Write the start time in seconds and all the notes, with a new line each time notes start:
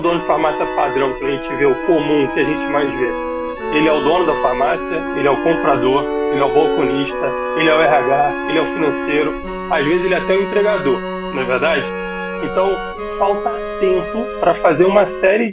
0.00 D#4 F#4 B4 A5
1.19 E4 G#5
1.79 D#4
2.38 C#4 C#5
2.95 B3
3.55 A3 F#4 A5
4.14 B3
4.73 C#4 G#5
5.02 F4
5.31 D4 B4
5.90 F#4 A4 F#5
6.51 C#4
7.06 B3 D5 G#5
8.23 C#4 F4 C#5
9.42 F#3 F#4 A#5
11.78 A#4 G#5
12.39 F#5
12.95 G#3 G#4 D#5
14.12 C5
14.73 F#4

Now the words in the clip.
dono de farmácia padrão? Quando a gente vê o comum que a gente mais vê. Ele é o dono da farmácia, ele é o comprador, ele é o balconista, ele é o RH, ele é o financeiro, às vezes ele é até o entregador, não é verdade? Então, falta tempo para fazer uma série